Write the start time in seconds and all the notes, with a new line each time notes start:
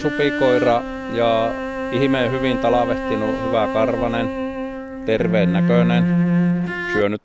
0.00 D4
0.73 C4
5.18 F3
6.67 F4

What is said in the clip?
supikoira ja ihmeen hyvin talavehtinut, hyvä karvanen, terveen näköinen. Syönyt